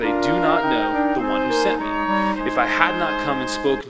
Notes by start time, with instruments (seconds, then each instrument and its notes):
0.00 bassoon D4, clarinet F4, oboe A#4, flute F5
0.60 bassoon D#4, clarinet D#4, flute G5
0.92 bassoon D4
1.18 bassoon C4, oboe C5, flute G#5
1.47 bassoon A#3
1.77 bassoon G#3, oboe C#5, flute A#5
2.07 bassoon G3
2.35 bassoon G#3, oboe C5, flute G#5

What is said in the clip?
they do not know the one who sent me. If I had not come and spoken